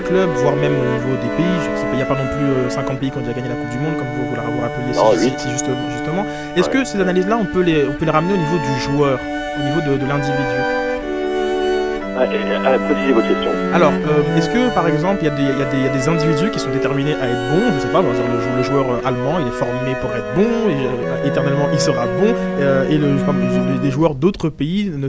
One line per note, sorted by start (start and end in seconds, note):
0.00 0.51 B3
0.00 1.99 D4
0.00 1.00 F#4
0.00 1.00 B4
0.51 1.01 A3
1.00 2.02 G#3
1.00 2.00 B4
1.00 3.00 E5
1.99 3.01 A3
1.99 2.99 C#4
1.99 10.00 A4
3.01 6.99 D3
3.01 8.01 D4
3.01 8.00 F#5
6.99 7.99 D4
8.00 9.00 A3
8.00 9.00 C#4
8.00 9.00 A5
9.00 13.00 D4
9.00 10.01 D4
9.00 9.99 F#5
9.99 11.01 B3
9.99 11.02 B4
9.99 10.99 G5
11.01 12.01 A3
11.01 12.00 F#4
11.01 12.01 F#5
12.00 13.51 G3
12.00 13.00 B4
12.00 14.01 E5
13.00 14.00 C#4
13.00 15.50 A4
13.53 14.01 F#3
14.01 14.51 E3
14.01 15.97 D4
14.01 15.01 F#5
14.51 15.01 D3
15.01 17.01 A3
15.01 17.00 E5
15.50 16.00 B4
15.97 18.98 C#4
15.97 16.51 A4
16.51 17.01 G4
17.00 19.00 A#3
17.00 20.01 F#4
17.00 18.00 F#5
18.00 19.00 E5
19.00 19.99 B3
19.00 22.00 B3
19.00 21.01 D#5
19.99 20.99 G#3
19.99 21.99 G#4
21.00 22.00 E3
21.00 22.99 C#5
21.99 23.01 F#3
21.99 23.99 F#4
22.05 23.01 A#3
22.99 24.01 B2
22.99 24.01 F#3
22.99 23.99 D#5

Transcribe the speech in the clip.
clubs, voire même au niveau des pays. Il n'y a pas non plus 50 pays qui ont déjà gagné la Coupe du Monde, comme vous, vous, vous rappeliez non, si, si, justement. justement. Est-ce ouais, que ces analyses-là, on peut les on peut les ramener au niveau du joueur, au niveau de, de l'individu? Précisez votre question. Alors, euh, est-ce que par exemple, il y, y, y, a des individus qui sont déterminés à être bons? Je sais pas, on va dire le, le joueur euh, allemand, il est formé pour être bon, et, euh, éternellement il sera bon, euh, et le, je, les joueurs d'autres pays ne